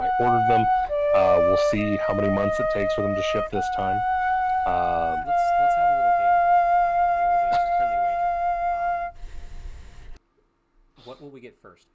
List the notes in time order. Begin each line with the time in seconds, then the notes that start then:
0.00 F#5
0.88 D5
1.75 D#5
3.52 F#5
5.24 F5